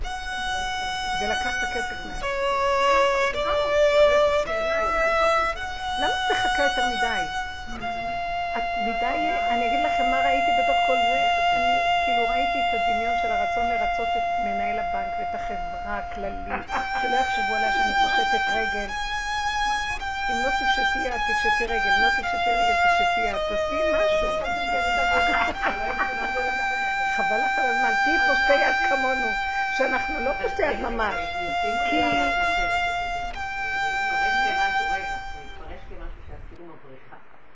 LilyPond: \new Staff \with { instrumentName = "violin" } { \time 4/4 \tempo 4 = 54 fis''2 cis''4 d''4 | e''4 fis''2 f''4~ | f''1~ | f''2. g''4~ |
g''4 gis''4 g''4 gis''8 g''8 | f''4 dis''4 f''4 g''4~ | g''1 | f''2 g''2 | }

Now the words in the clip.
ולקח את הכסף מהם. זה יכול- זה גם אופציה. השאלה אם לעשות את זה. למה את מחכה יותר מדי? את מדי, אני אגיד לכם מה ראיתי בתוך כל זה, אני כאילו ראיתי את הדמיון של הרצון לרצות את מנהל הבנק ואת החברה הכללית, שלא יחשבו עליה שאני פושטת רגל. אם לא תפשטי יד, תפשטי רגל, אם לא תפשטי רגל, תפשטי יד, תעשי משהו. חבל לך על הזמן, תהיי פושטי יד כמונו, שאנחנו לא פושטי יד ממש. ישימו כי- וזה יתפרש כמשהו, רגע, זה יתפרש כמשהו שאת כאילו מבריחה.